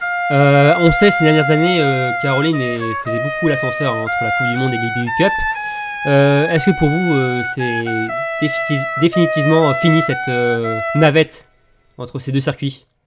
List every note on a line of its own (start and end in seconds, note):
0.00 2.52 F5
2.52 2.77 D#5
2.79 3.04 C#5
3.05 4.06 D#5
4.06 4.54 F5
4.54 5.04 F#5
5.06 5.54 A5
5.54 6.55 G#5
6.55 7.56 F#5
7.58 7.83 G#5
7.85 8.08 F#5
8.08 9.09 E5
9.11 9.61 D#5
9.61 10.09 E5
10.09 10.60 F#5
10.63 11.13 E5